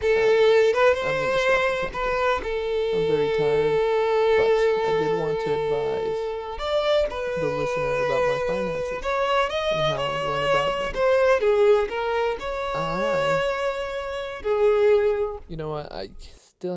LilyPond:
\new Staff \with { instrumentName = "violin" } { \time 4/4 \tempo 4 = 125 a'4. b'8 c''2 | b'4 a'2.~ | a'1~ | a'4.~ a'16 d''4 b'4~ b'16~ |
b'2~ b'8. cis''4 dis''16~ | dis''8. cis''2 c''4 gis'16~ | gis'8. ais'4 cis''2~ cis''16~ | cis''2 gis'2 | }